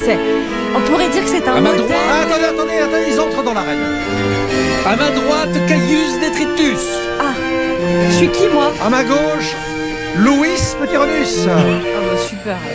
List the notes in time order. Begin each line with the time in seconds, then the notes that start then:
0.00 A3 C#4 E4 A4
0.46 G#3 B3 E5
0.72 B4
0.93 A3 C#4
1.21 A4
1.38 F#4 B4 D5
1.87 G#3 E4 E5
2.34 A3 A4 C#5
3.54 D4 F5
4.03 B3 G4
4.49 C4 E5
4.94 A3 C5
5.31 F5
5.43 F3 F4 A5
5.91 F4
6.15 E4
6.35 D4 D5
6.62 C4
6.84 A#3 G5
7.32 C4 E4 C5
7.77 F3 F4 A5
8.25 A#3 A#4 D5
8.72 D#3 D#4 G5
9.93 D#4
10.14 D4
10.38 C4 C5
10.65 A#3
10.85 A3 F4 F5
11.30 F3 A4 D#5
11.80 A#3 A#4 D5